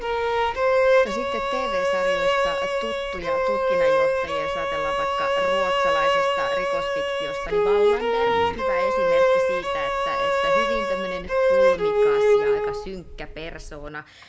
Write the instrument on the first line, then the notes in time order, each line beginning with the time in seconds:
violin
0.00 A#4
0.55 C5
1.06 C#5
3.22 C5
4.27 C#5
7.50 G#4
8.00 A#4
8.58 C5
9.62 C#5
11.28 C5
11.78 G#4